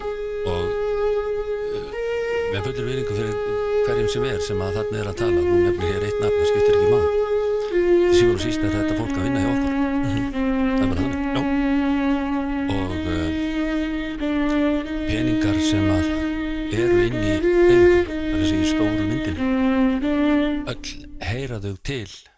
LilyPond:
\new Staff \with { instrumentName = "viola" } { \time 4/4 \tempo 4 = 93 gis'2. ais'4 | gis'1 | f'4 gis'2. | f'4 dis'4 cis'2 |
c'4 cis'2. | dis'2 d'4 dis'4~ | dis'2 f'8 dis'8 f'4 | dis'2 c'4 d'4 | }